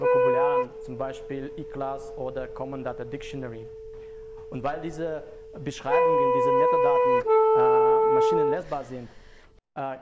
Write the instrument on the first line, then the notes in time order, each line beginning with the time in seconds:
saxophone
0.00 B4
0.65 A4
5.88 B4
7.24 A4